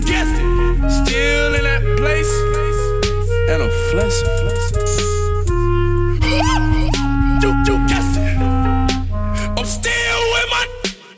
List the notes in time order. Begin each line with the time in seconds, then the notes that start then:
0.00 D#4
0.39 F4
0.75 C#4
1.09 A#4
1.81 G#4
3.26 A#4
4.71 G#4
5.45 F4
6.17 D#4
6.89 C#4
8.31 C4
9.08 G#3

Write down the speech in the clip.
guessed it. Still in that place. And a flexing. You, you guessed it. I'm still with my.